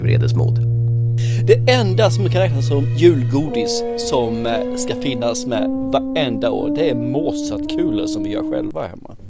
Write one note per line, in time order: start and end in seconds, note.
0.00 3.42 A#2
3.46 4.50 A#3
4.50 5.53 B3
5.53 6.58 C4
6.59 7.64 D4
7.64 8.69 D#4